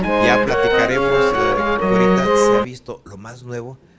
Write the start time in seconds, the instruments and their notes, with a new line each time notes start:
0.00 cello G#3, horn D#4, oboe G#5
0.06 saxophone C5
0.46 cello A#3, horn A#4, saxophone C#5, oboe F#5
0.70 cello C4, saxophone D#5
0.89 cello C#4, horn G#4, saxophone C#5, oboe F5
1.12 cello C4
1.33 cello A#3, horn F#4, oboe F#5
1.55 cello G#3, horn G#4, oboe F5
1.77 cello F#3, horn A#4, oboe D#5
2.21 cello G#3, horn G#4, saxophone C5